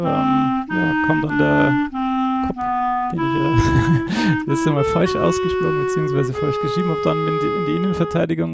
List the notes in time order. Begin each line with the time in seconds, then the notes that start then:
0.02 C4
0.67 D#4
1.26 D4
1.90 C4
2.53 B3
3.14 E4
4.12 D#4
4.45 E4
4.75 A4
5.03 F#4
6.32 G#4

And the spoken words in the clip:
ähm, ja, kam dann der Kopf, den ich äh, das letzte Mal falsch ausgesprochen bzw. falsch geschrieben habe, dann in die, in die Innenverteidigung.